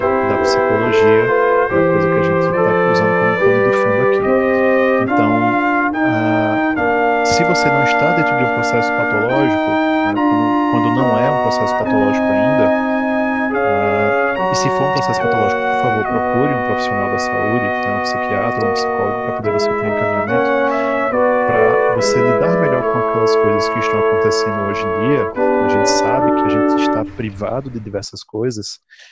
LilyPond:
<<
  \new Staff \with { instrumentName = "trumpet" } { \time 4/4 \tempo 4 = 71 c''2. d''4~ | d''4 dis''4 f''4 g''4 | f''2. g''4 | ais''2 gis''2 |
f''4 ais''4 fis''4 dis''4~ | dis''2. e''4 | fis''8 e''8 d''4 e''8 d''8 cis''4~ | cis''2 b'4 a'4 | }
  \new Staff \with { instrumentName = "horn" } { \time 4/4 g'4 a'8 b'8 c''2 | b'4 c''4 ais'2~ | ais'1~ | ais'4 dis''2. |
cis''2. b'4~ | b'1 | cis''4 b'2 a'4~ | a'2 g'4 fis'4 | }
  \new Staff \with { instrumentName = "trombone" } { \time 4/4 e'4. f'8 g'4 a'4 | g'2 f'4 dis'4 | d'2. dis'4 | f'4 fis'4 dis'2 |
gis'4 fis'2.~ | fis'2. e'8 dis'8 | cis'4 fis'4 e'2~ | e'2 d'2 | }
  \new Staff \with { instrumentName = "tuba" } { \time 4/4 c'8 b8 a4 e4 f4 | g4 c'4 d'4 dis'4 | ais2. dis'4 | d'4 b4 c'2 |
cis'4 fis4 ais4 b4~ | b2 ais4 gis4 | ais4 b8 a8 gis4 a4~ | a2 b8 cis'8 d'4 | }
>>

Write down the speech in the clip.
da psicologia, é uma coisa que a gente está usando como pano de fundo aqui. Então, uh, se você não está dentro de um processo patológico, né, quando, quando não é um processo patológico ainda, uh, e se for um processo patológico, por favor, procure um profissional da saúde, né, um psiquiatra ou um psicólogo, para poder você ter um encaminhamento, para você lidar melhor com aquelas coisas que estão acontecendo hoje em dia. A gente sabe que a gente está privado de diversas coisas.